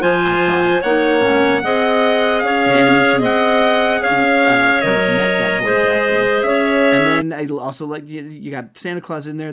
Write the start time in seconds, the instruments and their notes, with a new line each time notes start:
0.00 bassoon F3, clarinet F4 C5, trumpet G#5
0.81 bassoon A#3, clarinet D#4 C#5, trumpet F#5
1.20 clarinet C#4
1.63 bassoon C4, clarinet G#4 D#5
2.38 bassoon C#4, clarinet C#5, trumpet F5
3.20 bassoon C4, clarinet D#5, trumpet F#5
4.02 bassoon C#4, clarinet C#5, trumpet F5
4.81 bassoon F#3, clarinet A#4, trumpet D#5
5.62 bassoon G#3, clarinet G#4 C5
6.42 bassoon C#4, clarinet C#5, trumpet E5